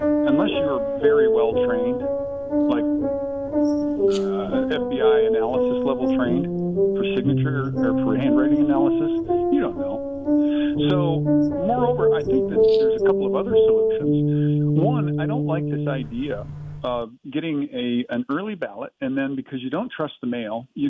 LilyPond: \new Staff \with { instrumentName = "tuba" } { \time 4/4 \tempo 4 = 120 d'4 cis'4 a4 b4 | cis'4 d'4 cis'4 d'4 | g4 c'8 b8 a4 b4 | c'8 f4 g4 c4 c'8~ |
c'8 d'4 e'4 f'4 cis'8~ | cis'8 d'4 d4 d'8 cis'8 b8 | a8 g8 a4 g4 a4 | d1 | }